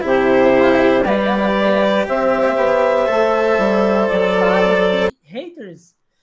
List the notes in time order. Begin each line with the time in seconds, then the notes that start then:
0.00 C3 E4 G4
0.07 C5
1.04 G3 G4 B4 D5
2.08 C4 C5 E5
2.56 B3
3.06 A3 A4
3.58 G3
4.08 F#3 D5